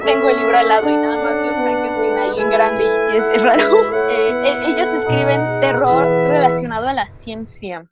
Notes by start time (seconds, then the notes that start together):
0.00 A3 C#4 A4 E5
0.78 D4 F#5
1.18 C#4
1.56 B3 B4
1.95 A3
2.35 G#3 E4 G#5
2.76 A3
3.12 A4 F#5
3.51 G#3 B4 E5
3.90 A3 C#5 F#5
4.27 B3 B4
4.69 A4
5.04 B2 D#4
5.45 G#4
5.86 E3 B3 E5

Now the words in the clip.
tengo el libro al lado y nada más veo Frankenstein ahí en grande y, y es, es raro. Eh, e- ellos escriben terror relacionado a la ciencia